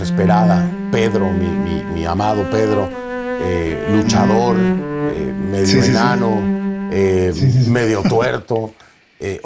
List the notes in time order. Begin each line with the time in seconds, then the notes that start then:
0.00 F3
0.69 G3
2.18 C4
2.91 B3
3.69 A3
4.05 G3
4.41 F#3
4.78 D3
5.15 G3